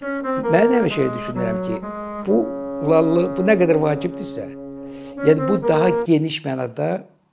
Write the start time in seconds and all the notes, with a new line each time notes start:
0.01 C#4
0.23 C4
0.43 A#3
0.89 G#3
1.34 F#3
1.81 G#3
2.25 C#3
5.15 C#4
5.37 C4
5.61 A#3